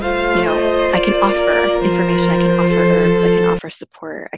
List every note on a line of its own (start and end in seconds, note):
0.00 0.90 A3
0.00 3.59 F4
0.00 1.34 C5
0.00 0.46 F5
0.46 0.91 D#5
0.91 1.80 A#3
0.91 1.80 D5
1.36 2.69 A#4
1.80 3.59 F3
1.80 3.59 C5
2.69 3.58 A4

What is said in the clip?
you know, I can offer information, I can offer herbs, I can offer support, I